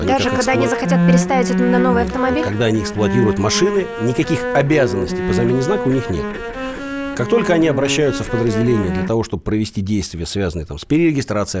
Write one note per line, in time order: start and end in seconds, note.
0.02 0.22 C#4
0.22 0.43 C4
0.43 0.84 A#3
0.84 1.26 F3
1.26 2.09 F#3
2.09 2.51 B3
2.53 2.74 A#3
2.75 2.96 G#3
2.97 3.37 G3
3.37 3.79 G#3
3.79 4.21 A#3
4.24 4.66 B3
4.67 5.08 B2
5.08 5.49 F#3
5.49 5.91 B3
5.92 6.13 A#3
6.13 6.34 G#3
6.36 6.54 A#3
6.54 6.75 C4
6.77 7.18 C#4
7.18 7.60 G#3
7.61 8.03 C#3
8.04 8.25 C#4
8.27 8.46 B3
8.46 8.66 A3
8.66 8.87 G#3
8.87 9.08 F#3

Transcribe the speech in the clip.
Они Даже когда они эксплуа- захотят переставить это на новый Нет, автомобиль? вот когда они эксплуатируют машины, никаких обязанностей по замене знака у них нет. Как только они обращаются в подразделение для того, чтобы провести действия, связанные там, с перерегистрацией